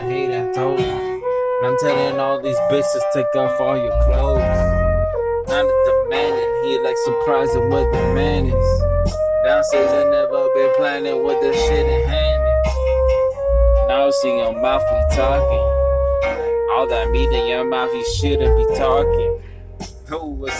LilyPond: \new Staff \with { instrumentName = "horn" } { \time 4/4 \tempo 4 = 99 fis'2 b'4. cis''8 | d''2. dis''4~ | dis''8 ais'8 c''4 ais'2~ | ais'2 c''8 d''8 dis''4 |
d''4 c''4 ais'2 | dis''4 c''4 cis''2 | dis''4 cis''2 ais'4~ | ais'2 a'4 ais'4 | }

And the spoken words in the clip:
hate and toes. And I'm telling all these bitches take off all your clothes. Not a demanding, he like surprising what the man is. Downstairs I never been planning with the shit in handy. Now see your mouth be talking. All that meat in your mouth you shouldn't be talking. Oh, what's